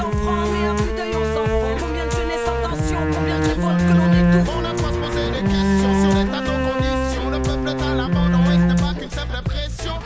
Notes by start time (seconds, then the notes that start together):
0.00 G#3
0.87 A3
1.79 A#3
2.70 D#3
3.56 F3
4.46 A#2
5.39 G3
6.26 C4
7.18 C3
8.05 F3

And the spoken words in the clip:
en franc, mais à vue d'œil, on s'enfonce. Combien de jeunesse en tension, combien de révoltes que l'on étouffe. On a trop se poser des questions sur l'état de nos conditions. Le peuple est à l'abandon et ce n'est pas qu'une simple pression.